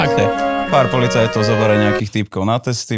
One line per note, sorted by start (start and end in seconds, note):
0.00 0.34 A#3
0.00 0.68 C#4
0.00 1.33 C#5
0.00 0.67 F5
0.34 0.66 G#3
0.66 1.32 F#3
0.66 1.35 A#4
0.66 2.00 D#5
1.34 2.00 G#3
1.34 1.68 G#4
1.34 2.00 C5
1.68 2.00 F#4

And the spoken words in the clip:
proste Pár policajtov zoberie nejakých typkov na testy.